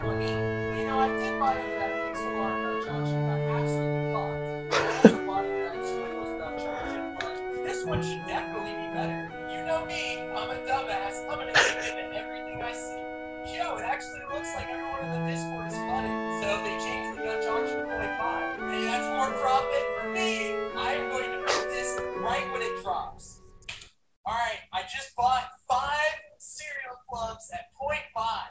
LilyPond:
<<
  \new Staff \with { instrumentName = "trumpet" } { \time 4/4 \tempo 4 = 84 cis''4. d''8 e''4 cis''4 | fis''2.~ fis''8 e''8 | fis''2. gis''4~ | gis''4 fis''2.~ |
fis''1 | gis''2 a''2 | fis''4 g''4 fis''4 e''4~ | e''4 fis''4 d''4 cis''4 | }
  \new Staff \with { instrumentName = "viola" } { \time 4/4 a'2 b'4 a'4~ | a'2.~ a'8 b'8 | cis''4 b'2.~ | b'1~ |
b'1~ | b'2 cis''2 | a'4 b'8 cis''8 d''2 | cis''2~ cis''8 b'4 ais'8 | }
  \new Staff \with { instrumentName = "horn" } { \time 4/4 e'1 | d'2~ d'8 e'8 fis'8 g'8 | fis'8 e'8 d'8 e'8 fis'4. e'8~ | e'4 dis'2.~ |
dis'1 | e'1 | d'4. e'8 fis'8 d'8 b'4 | a'8 gis'8 fis'2. | }
  \new Staff \with { instrumentName = "double bass" } { \time 4/4 a,4 a4 gis4 a4 | d2. d'4 | ais4 b8 cis'8 dis'8 b8 e8 fis8 | gis8 e8 b2.~ |
b1 | e'4 e4 a2 | d'8 c'8 b4 a4 gis4 | a4 ais4 b4 fis4 | }
>>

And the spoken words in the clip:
1 E. Well, you know, I did buy into that Pixelmon Dutch auction, got absolutely fucked. I also bought into that Squiggles Dutch auction, but this one should definitely be better. You know me, I'm a dumbass. I'm gonna dig into everything I see. Yo, it actually looks like everyone in the Discord is flooding. So they changed the Dutch auction to 0.5. Hey, that's more profit for me. I am going to put this right when it drops. All right, I just bought five cereal clubs at 0.5.